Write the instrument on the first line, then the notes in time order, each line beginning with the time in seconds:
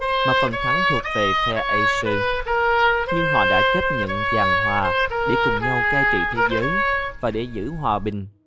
oboe
0.00 C5
0.52 C#5
1.04 D#5
1.55 C#5
2.04 B4
2.45 A#4
3.06 C5
4.07 C#5
4.82 C5
5.10 A#4
5.60 G#4
6.36 A#4
6.50 C5
6.61 C#5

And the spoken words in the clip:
mà phần thắng thuộc về phe Aesir Nhưng họ đã chấp nhận giàn hòa để cùng nhau cai trị thế giới và để giữ hòa bình.